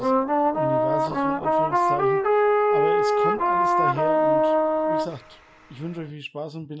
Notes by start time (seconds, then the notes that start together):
0.00 C4
0.27 D4
0.54 D#4
1.13 C#4
1.44 D#4
1.71 F4
1.98 G4
2.24 G#4
3.39 F4
3.95 D#4